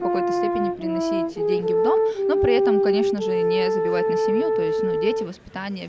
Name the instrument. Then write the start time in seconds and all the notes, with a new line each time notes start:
horn
0.00 F4
0.80 E4
1.35 G#4
1.61 A4
2.14 G4
3.17 A4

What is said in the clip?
какой-то степени приносить деньги в дом, но при этом, конечно же, не забивать на семью, то есть, ну, дети, воспитание,